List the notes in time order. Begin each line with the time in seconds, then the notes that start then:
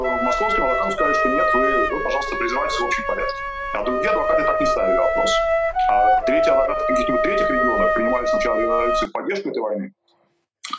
0.03 E5
0.97 D#5
1.89 C#5
3.81 D#5
4.76 E5
5.73 F#5
6.21 E5
6.67 D#5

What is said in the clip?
московским адвокатам сказали, что нет, вы, вы, пожалуйста, призывайтесь в общем порядке. А другие адвокаты так не ставили вопрос. А третьи адвокаты каких-нибудь третьих регионах принимали сначала резолюции в поддержку этой войны,